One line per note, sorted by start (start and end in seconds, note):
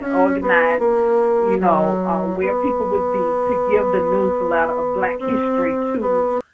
0.00 0.40 C#4
0.41 0.78 B3
0.78 1.58 A#3
1.59 2.39 F#3
2.40 5.19 B3
5.19 5.99 C4
6.01 6.41 B3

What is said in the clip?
and organized, you know, uh, where people would be to give the newsletter of Black history to